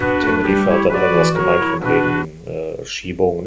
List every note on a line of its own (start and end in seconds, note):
0.00 0.22 B3
0.00 0.67 D4
0.00 0.42 F#4
0.00 0.68 B4
0.22 0.44 A3
0.43 0.92 G3
0.43 0.88 G4
0.67 0.90 E4
0.67 0.91 C#5
0.88 1.57 F#4
0.88 1.33 B4
0.88 1.36 D5
0.94 1.13 F#3
1.13 1.36 E3
1.34 1.83 F#3
1.34 1.80 A#4
1.34 1.82 C#5
1.57 1.80 E4
1.80 2.25 B2
1.80 2.25 D4
1.80 2.25 F#4
1.80 2.25 B4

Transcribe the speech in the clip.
Tenerife hat dann irgendwas gemeint von wegen äh, Schiebungen.